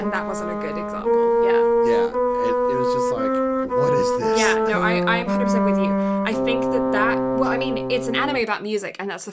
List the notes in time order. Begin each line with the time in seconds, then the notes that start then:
0.00 G#3
1.03 A#3
2.11 B3
3.15 C4
3.67 B3
4.19 A3
4.71 F3
5.24 G3
6.29 C3